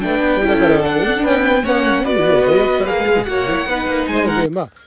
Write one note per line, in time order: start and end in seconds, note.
0.00 0.19 A3
0.00 0.41 D4
0.00 0.45 B4
0.00 0.81 G5
0.19 0.40 B3
0.41 0.83 C#4
0.41 0.81 E4
0.41 1.22 A4
0.81 1.62 D4
0.81 1.22 D4
0.81 1.24 F#5
1.22 1.62 B3
1.22 1.63 B4
1.22 1.65 G5
1.63 2.03 A#3
1.63 2.04 C#4
1.63 2.03 C#5
1.63 2.04 F#5
2.03 2.84 B3
2.03 2.86 F#4
2.03 3.25 B4
2.03 2.44 D5
2.44 2.85 D#5
2.84 3.04 A#3
2.84 3.26 G#4
2.84 3.24 F5
3.06 3.26 G#3
3.24 3.65 A#3
3.24 3.46 F#4
3.24 3.68 C#5
3.24 4.05 F#5
3.46 3.67 E4
3.65 3.85 B3
3.65 4.46 D#4
3.65 4.09 B4
3.86 4.06 A#3
4.07 4.46 G#3
4.07 4.24 C5
4.07 4.27 G#5
4.24 4.45 A#4
4.24 4.46 F#5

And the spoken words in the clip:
これだからオリジナル版全部もう翻訳されてるんですね。なのでまあ